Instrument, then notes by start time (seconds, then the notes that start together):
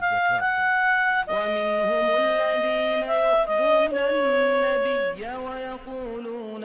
clarinet
0.00 F5
0.40 F#5
1.26 D#5
3.06 E5
3.46 D#5
3.90 C#5